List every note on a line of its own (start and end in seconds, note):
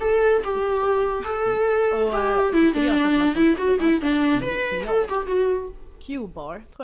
0.00 0.42 A4
0.44 1.24 G4
1.24 2.08 A4
2.12 2.53 G4
2.53 2.73 E4
2.73 3.35 D4
3.35 3.56 E4
3.57 3.78 F#4
3.80 4.01 E4
4.01 4.41 D4
4.41 4.84 B4
4.87 5.08 A4
5.08 5.26 G4
5.26 5.69 F#4